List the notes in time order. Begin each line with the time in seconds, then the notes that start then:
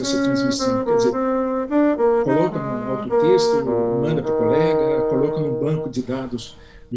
0.00 C#4
0.58 C4
0.85 A#3
1.11 C4
1.69 D4
1.97 A#3
2.26 D#4
2.50 G#3
3.09 A#3
3.63 A#2
4.23 D#3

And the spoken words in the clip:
essa transmissão? Quer dizer, coloca num autotexto, manda para o colega, coloca num banco de dados do